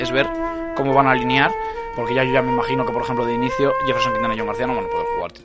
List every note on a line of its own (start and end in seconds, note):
0.00 0.85 E4
0.87 1.74 A4
1.74 3.48 A#4
3.48 4.35 C5
4.37 5.22 A#4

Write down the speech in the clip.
es ver cómo van a alinear, porque ya yo ya me imagino que, por ejemplo, de inicio Jefferson Quintana y John García no van a poder jugar